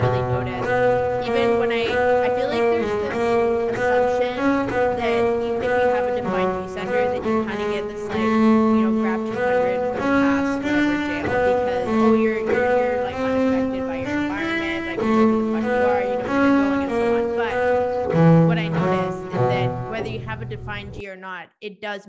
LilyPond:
\new Staff \with { instrumentName = "double bass" } { \time 4/4 \tempo 4 = 96 b,4 b4 ais4 b4 | ais8 gis8 ais4 b4 cis'8 b8 | ais4 b4 fis4 b8 a8 | gis4 a2 b4 |
cis'4 d'4 b4 a4 | b4 c'4. d'8 e'4 | a4 b4 cis'4 ais4 | b4 e4 fis4 b,4 | }